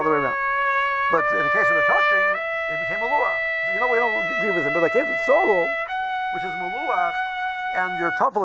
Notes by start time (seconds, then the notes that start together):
0.00 C#5
1.17 D5
2.34 E5
5.88 F#5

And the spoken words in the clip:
other way around. But in the case of the touching, it became a luach. So you know we don't agree with him. But by case of solol, which is maluach, and your tafel